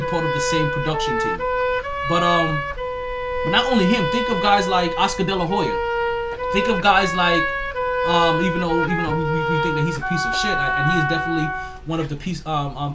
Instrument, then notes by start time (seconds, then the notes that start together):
oboe
0.00 B4
0.92 A4
1.38 B4
1.82 C#5
2.76 B4
5.48 A#4
6.37 B4
6.84 C#5
7.74 B4
8.68 A#4
8.87 G#4
9.07 A#4
10.00 F#4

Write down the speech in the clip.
part of the same production team. But um, but not only him. Think of guys like Oscar De La Hoya. Think of guys like, um, even though even though we, we, we think that he's a piece of shit, and he is definitely one of the piece um, um